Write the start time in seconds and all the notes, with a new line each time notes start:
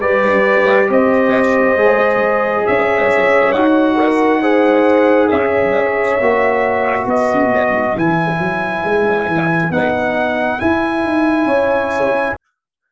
0.00 G3 G4 B4 D5
0.89 C4 C5 D#5
1.75 G#3 G#4
2.66 C#4 C#5 E5
3.52 D#4 F#4 F#5
3.95 A#4
4.42 G#4 C5
5.30 C#4 C#5 E5
6.20 A#3 F#4
7.05 B3 B4 D#5
7.96 E3 E4 G#5
8.39 F#3
8.84 G#3
9.27 E3
9.70 B3 D#4 F#5
10.59 E4 G#5
11.04 D#4
11.45 C#4 C#5